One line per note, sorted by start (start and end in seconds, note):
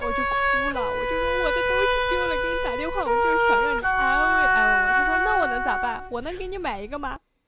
0.00 0.74 C#5
0.74 3.05 B4
3.06 3.82 A#4
3.82 6.13 F#4